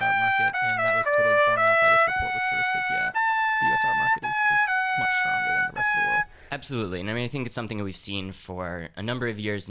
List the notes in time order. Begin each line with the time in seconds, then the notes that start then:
0.00 G5
0.53 F#5
0.78 E5
1.05 D5
1.57 E5
2.07 F#5
3.14 A5
4.22 G#5
4.67 F#5
5.75 G#5